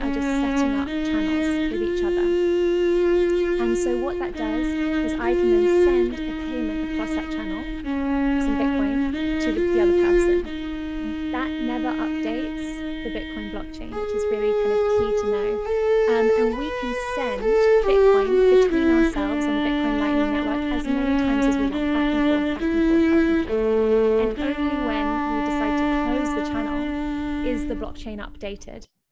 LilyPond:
\new Staff \with { instrumentName = "viola" } { \time 4/4 \tempo 4 = 69 cis'4 dis'4 f'2~ | f'4 dis'4 f'4 dis'4~ | dis'4 cis'4. dis'8 f'4 | dis'1 |
gis'2 a'4 b'4 | a'8 g'8 fis'8 e'8 d'2 | cis'4 d'4 e'4 a4 | d'1 | }